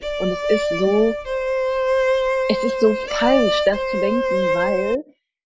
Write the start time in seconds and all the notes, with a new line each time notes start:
0.02 D5
1.24 C5
3.07 D5
3.73 C5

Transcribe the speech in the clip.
Und es ist so, es ist so falsch, das zu denken, weil